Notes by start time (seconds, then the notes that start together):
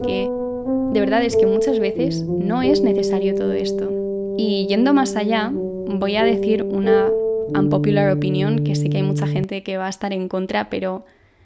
0.00 B3
0.65 C4
1.30 A3
1.95 E3
2.27 F3
2.62 G3
5.52 F#3
6.17 G3
6.83 A3
7.48 D3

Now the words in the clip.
qué. De verdad es que muchas veces no es necesario todo esto. Y yendo más allá, voy a decir una unpopular opinion, que sé que hay mucha gente que va a estar en contra, pero